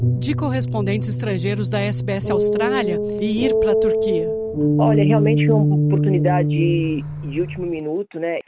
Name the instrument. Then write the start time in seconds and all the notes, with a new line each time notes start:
tuba
0.00 B2
2.23 G#3
3.40 A3
4.53 D3